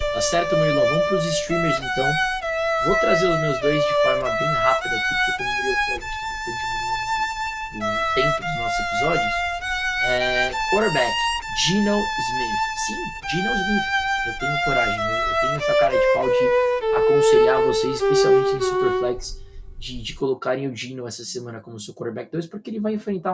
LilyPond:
\new Staff \with { instrumentName = "violin" } { \time 4/4 \tempo 4 = 100 d''2~ d''8 e''8 fis''4 | e''2 d''4 e''4 | fis''4 gis''4 a''2~ | a''4 e''4 f''2 |
fis''4 g''8 a''8 ais''4 a''4~ | a''2 g''2 | f''4 e''4 d''8 c''8 b'4 | a'2 g'4 fis'4 | }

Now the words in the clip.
Tá certo, Murilo? Vamos para os streamers, então. Vou trazer os meus dois de forma bem rápida aqui, porque como o Murilo falou, a gente está tentando diminuir o número, o tempo dos nossos episódios. É, quarterback, Gino Smith. Sim, Gino Smith. Eu tenho coragem, eu, eu tenho essa cara de pau de aconselhar vocês, especialmente em Superflex, de, de colocarem o Gino essa semana como seu quarterback 2, porque ele vai enfrentar